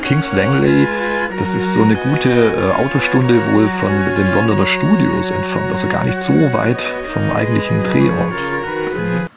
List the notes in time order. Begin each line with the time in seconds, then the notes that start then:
0.00 A#3 C#4 C#5 F#5
0.65 G#3 F4 B4 G#5
1.29 F#3 F#4 A#4 A#5
1.91 B3 D#5 G#5
2.57 C#4 F4 C#5
2.91 B3
3.20 A#3 F#4 A#5
3.54 F#3
3.86 C#4 G#5
4.14 F4
4.48 F#3 F#4 A#5
6.07 F#5
6.72 B3 D#5
7.05 A#3 D#4
7.36 G#3 G#4 B4
7.69 F#3
8.00 F3 C#5
8.30 C#3 F4 A#4
8.61 D#3 F#4 B4
8.93 F3 G#4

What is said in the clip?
Kings Langley, das ist so eine gute äh, Autostunde wohl von den Londoner Studios entfernt, also gar nicht so weit vom eigentlichen Drehort.